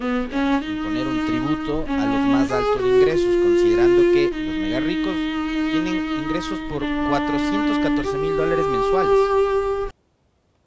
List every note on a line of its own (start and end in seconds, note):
0.00 0.29 B3
0.31 0.61 C#4
0.61 1.85 D#4
1.86 2.48 C#4
2.49 2.78 G#4
2.78 3.09 F#4
3.11 4.31 F4
4.31 6.79 D#4
6.80 8.04 D4
8.04 9.89 G4